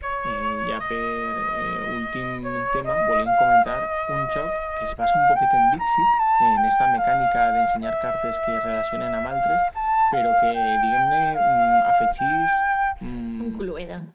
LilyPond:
\new Staff \with { instrumentName = "flute" } { \time 4/4 \tempo 4 = 148 cis''2 dis''2~ | dis''2 cis''4 dis''4 | f''4 dis''2.~ | dis''16 f''4 g''4 ais''4 a''8.~ |
a''16 g''4 f''2 e''8.~ | e''2. f''4 | a''4 f''4 g''2 | f''2 g''2 | }